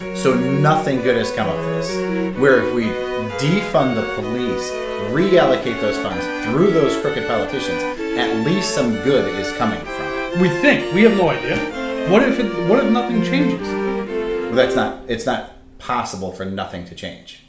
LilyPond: <<
  \new Staff \with { instrumentName = "violin" } { \time 4/4 \tempo 4 = 128 cis''2 d''8 cis''4.~ | cis''4 b'4 dis''4 f''4 | fis''4 dis''2 e''4 | fis''4 g''4 e''4 fis''4 |
g''4 a''2 fis''4~ | fis''4 g''4 a''4 ais''4 | g''4 f''8 dis''8 d''2 | c''4 ais'4 a'4 g'4 | }
  \new Staff \with { instrumentName = "violin" } { \time 4/4 ais'2 b'2 | ais'4 fis'4 b'2 | cis''4 b'2. | cis''4 b'4 a'2 |
b'4 a'4 cis''4 d''4~ | d''4 c''2 d''4 | ais'4 c''4 ais'2~ | ais'8 a'8 g'4 f'2 | }
  \new Staff \with { instrumentName = "viola" } { \time 4/4 fis'2. gis'4 | fis'8 e'8 dis'4 fis'4 gis'4 | fis'2. e'4 | cis'4 d'4 e'4 d'4~ |
d'4 e'4 a'2~ | a'4 g'4 f'2 | dis'8 d'8 c'4 f'2~ | f'8. dis'16 d'8 c'16 ais16 c'2 | }
  \new Staff \with { instrumentName = "cello" } { \time 4/4 fis2 b4 e4 | fis4 b,4 b4 ais8 gis8 | ais4 b4 a4 gis4 | a4 b4 cis'4 d'4 |
b4 cis'4 a4 d'4~ | d'4 e'4 f'4 ais4 | dis'4 a4 ais2 | f4 g4 a8 ais8 c'4 | }
>>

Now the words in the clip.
So nothing good has come of this. Where if we defund the police, reallocate those funds through those crooked politicians, at least some good is coming from it. We think we have no idea. What if it, what if nothing changes? Well, that's not. It's not possible for nothing to change.